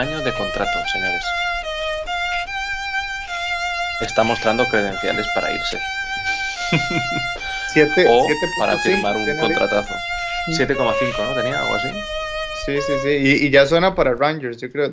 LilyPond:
\new Staff \with { instrumentName = "violin" } { \time 4/4 \tempo 4 = 146 dis''4. f''8 g''4 f''4 | dis''4 f''4 g''2 | f''2 g''2 | f''2 g''2 |
f''2 g''2 | ais''4 gis''4 g''2 | f''2 cis''4 dis''4 | f''4 dis''2 cis''4 | }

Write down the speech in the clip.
Año de contrato, señores. Está mostrando credenciales para irse. o para firmar un contratazo. 7,5, ¿no? ¿Tenía algo así? Sí, sí, sí. Y, ya suena para Rangers, yo creo.